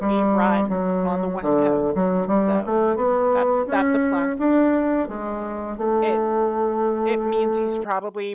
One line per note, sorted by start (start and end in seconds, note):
0.00 0.68 G3
0.68 1.38 F#3
1.42 1.94 D3
1.94 2.27 F#3
2.27 2.62 G3
2.65 2.96 A3
2.96 3.65 B3
3.66 4.36 C#4
4.38 5.08 D4
5.08 5.77 G#3
5.77 7.84 A3